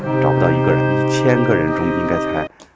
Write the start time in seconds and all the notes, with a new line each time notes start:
0.00 C3 D#4 G4 C5
1.66 C4 D#5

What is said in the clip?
找不到一个人，一千个人中应该才